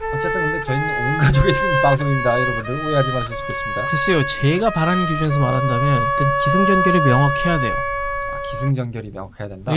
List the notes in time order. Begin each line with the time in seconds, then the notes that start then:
0.00 A4
0.66 G#4
1.33 C5
1.98 C#5
2.63 D#5
3.30 C#5
4.65 D#5
5.28 C#5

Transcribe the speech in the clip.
어쨌든 근데 저희는 온 가족이 듣는 방송입니다. 여러분들 오해하지 마셨으면 좋겠습니다. 글쎄요, 제가 바라는 기준에서 말한다면 일단 기승전결이 명확해야 돼요. 아, 기승전결이 명확해야 된다.